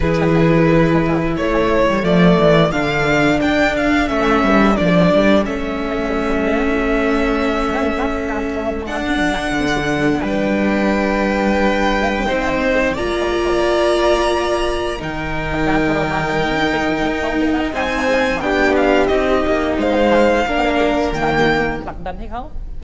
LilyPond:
<<
  \new Staff \with { instrumentName = "violin" } { \time 4/4 \tempo 4 = 88 b'2 cis''4 d''4 | f''4 g''8 f''8 e''4 d''4 | e''1~ | e''4 fis''2 g''4~ |
g''2. ais''4~ | ais''2 g''2~ | g''2 gis''4 g''8 f''8 | dis''4 f''2 g''4 | }
  \new Staff \with { instrumentName = "violin" } { \time 4/4 gis'2 a'2~ | a'1~ | a'1~ | a'2. b'4~ |
b'2 c''4 d''4~ | d''2 ais'2~ | ais'2 c''4 g'4~ | g'4 c''4 ais'2 | }
  \new Staff \with { instrumentName = "viola" } { \time 4/4 e'2. a4 | d'2 cis'4 d'4 | cis'1~ | cis'4 d'2.~ |
d'2 dis'4 f'4~ | f'2 dis'2~ | dis'2. d'4 | dis'2 d'4 ais4 | }
  \new Staff \with { instrumentName = "cello" } { \time 4/4 e2 a8. g16 f8 e8 | d4 d'4 a8 g8 f8 g8 | a1~ | a4 d'4 d4 g4~ |
g2 c'4 ais4~ | ais2 dis2~ | dis4 dis'4 c'4 b4 | c'8 ais8 gis4 ais4 dis4 | }
>>